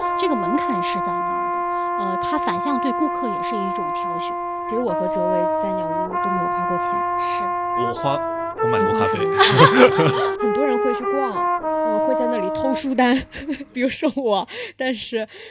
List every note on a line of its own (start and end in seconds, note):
0.00 4.87 F4
4.87 6.09 D#4
6.11 7.95 F4
7.95 8.56 E4
8.57 9.18 A4
9.18 10.38 G4
10.38 11.00 G#4
11.01 11.32 G4
11.33 11.61 F4
11.61 12.83 D#4